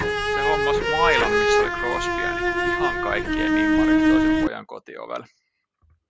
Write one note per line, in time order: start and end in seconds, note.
0.00 0.80 G#4
0.81 1.21 A#4
1.23 1.63 G#4
1.63 3.25 F4
3.26 4.47 D#4